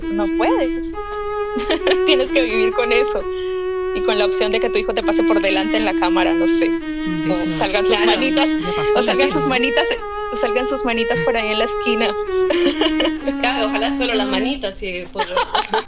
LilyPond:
\new Staff \with { instrumentName = "viola" } { \time 4/4 \tempo 4 = 132 e'2 gis'2 | fis'4 e'8 fis'8 gis'4 fis'4~ | fis'2. e'4 | dis'4 e'2 dis'4~ |
dis'4 fis'8 f'8 dis'4 gis'4 | fis'8 gis'8 ais'4 gis'2 | ais'4 gis'2 fis'8 f'8 | dis'4 cis'2 c'4 | }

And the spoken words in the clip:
No puedes. Tienes que vivir con eso y con la opción de que tu hijo te pase por delante en la cámara, no sé o salgan sus manitas, o salgan sus manitas, salgan sus manitas por ahí en la esquina. Claro, ojalá solo las manitas, y por,